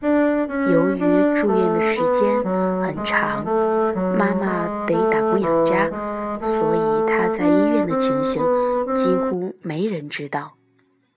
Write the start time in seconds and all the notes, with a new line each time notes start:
0.02 D4
0.47 C#4
0.99 D4
1.47 A3
1.95 B3
2.43 F#3
2.96 G#3
3.44 A3
3.94 F#3
4.44 G#3
4.91 A3
5.40 E3
5.90 G#3
6.40 A3
7.38 D4
7.88 C4
8.36 B3
8.85 C4